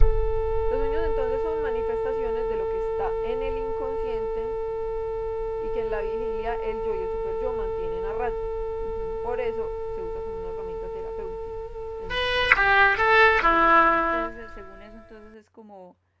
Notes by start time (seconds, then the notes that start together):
0.00 A4
12.09 B4
12.56 G4
12.97 A4
13.42 E4